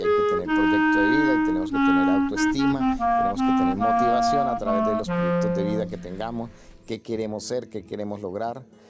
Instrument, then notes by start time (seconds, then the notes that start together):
clarinet
0.00 G#4
0.45 D#4
1.69 C#4
2.32 D#4
2.54 C#4
2.75 C4
2.97 A#3
3.35 C4
3.77 A#3
4.62 A3
5.05 F3